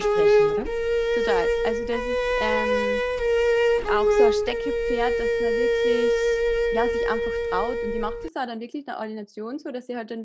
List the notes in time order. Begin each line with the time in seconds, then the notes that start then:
0.00 G#4
0.66 A#4
1.91 B4
3.19 A#4
3.84 G#4
4.46 A#4